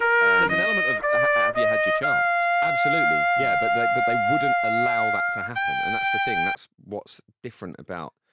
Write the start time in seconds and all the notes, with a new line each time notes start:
0.00 A#4
0.48 D#5
1.02 D5
1.54 D#5
2.01 F5
5.54 G5